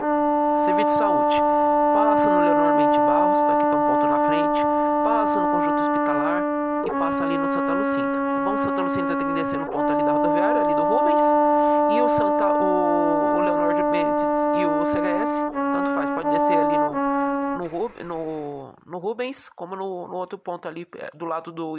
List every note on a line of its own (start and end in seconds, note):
0.00 6.88 D4
6.89 9.72 C#4
9.72 15.52 D4
15.52 16.22 C#4
16.22 16.91 D4
16.91 17.61 C#4